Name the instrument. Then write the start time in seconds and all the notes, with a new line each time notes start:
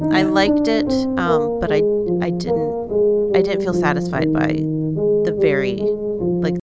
tuba
0.00 D#4
0.44 D4
0.86 C4
1.26 A#3
1.65 G#3
2.05 F3
2.47 A#3
2.89 G#3
3.29 G3
3.72 F3
4.14 D#3
4.95 G#3
5.37 G3
5.78 G#3
6.20 F3